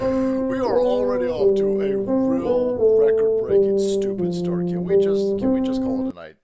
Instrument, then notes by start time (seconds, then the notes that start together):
tuba
0.00 C4
0.70 B3
1.38 G3
2.06 C4
2.45 B3
2.77 A3
3.48 G3
4.17 F3
4.88 G3
5.41 C4